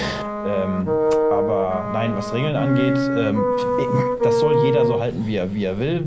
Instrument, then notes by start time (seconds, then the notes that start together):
bassoon
0.00 G#3
0.84 D#3
1.68 G#3
2.52 C#4
3.33 B3
4.18 A#3